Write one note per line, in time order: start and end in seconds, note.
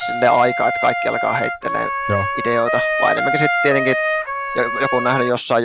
0.00 1.59 F5
1.61 2.65 C#5
2.65 3.17 D#5
3.17 3.70 F5
3.70 4.24 D#5
4.25 5.30 C#5